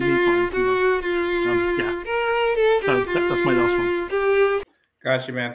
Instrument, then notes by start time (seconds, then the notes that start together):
violin
0.00 F4
0.52 F#4
1.02 F4
2.05 A#4
2.55 A4
2.81 G4
3.06 F4
4.09 G4